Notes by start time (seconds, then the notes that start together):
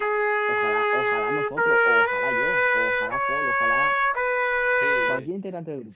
0.00 G#4
1.56 A#4
2.06 B4
3.10 C#5
4.15 B4